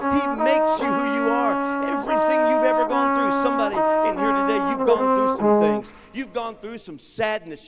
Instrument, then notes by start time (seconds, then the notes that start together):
trombone
0.00 C#4
0.37 D#4
0.81 C#4
2.07 D#4
2.89 C#4
3.75 D#4
4.15 C#4
4.77 C4
4.85 A#3
4.96 C4
5.40 G#3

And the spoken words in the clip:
He makes you who you are. Everything you've ever gone through, somebody in here today, you've gone through some things. You've gone through some sadness.